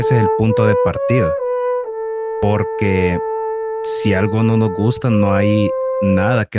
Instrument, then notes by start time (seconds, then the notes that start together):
horn
0.00 A4
0.46 B4
0.92 C#5
1.38 B4
1.84 A4
5.09 C5